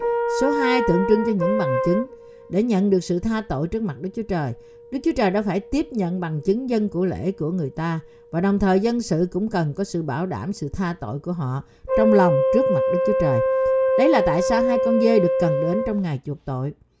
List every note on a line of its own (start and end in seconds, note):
0.00 1.37 A#4
1.39 2.08 C5
2.09 11.85 A#4
11.87 16.04 C5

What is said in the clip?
Số 2 tượng trưng cho những bằng chứng để nhận được sự tha tội trước mặt Đức Chúa Trời. Đức Chúa Trời đã phải tiếp nhận bằng chứng dân của lễ của người ta và đồng thời dân sự cũng cần có sự bảo đảm sự tha tội của họ trong lòng trước mặt Đức Chúa Trời. Đấy là tại sao hai con dê được cần đến trong ngày chuộc tội.